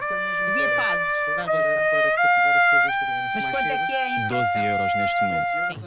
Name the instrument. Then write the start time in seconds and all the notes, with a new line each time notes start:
trumpet
0.00 D5
1.46 D#5
2.17 F5
2.88 G5
4.31 F5